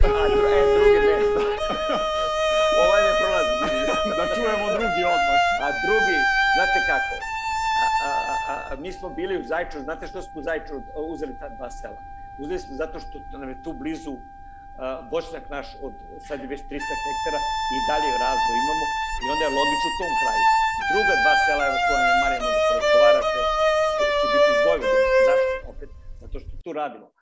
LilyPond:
\new Staff \with { instrumentName = "violin" } { \time 4/4 \tempo 4 = 75 gis'2 dis''2~ | dis''2 f''4 g''4~ | g''4 a''2 g''4~ | g''1~ |
g''1~ | g''4 a''2. | ais''4 a''4 g''4 f''4 | dis''8 d''8 dis''4 d''4 c''4 | }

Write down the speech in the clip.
A, dru, e, drugi ne. ovaj ne prolazi. da čujemo drugi odmah. A drugi, znate kako, a, a, a, a, mi smo bili u Zajču, znate što smo u Zajču uzeli ta dva sela? Uzeli smo zato što nam je tu blizu voćnjak naš od sad je već 300 hektara i dalje razvoj imamo i onda je logično u tom kraju. Druga dva sela, evo tu vam je Marija, možda porazgovarate, su, će biti iz Vojvodine. Zašto? Opet, zato što tu radimo.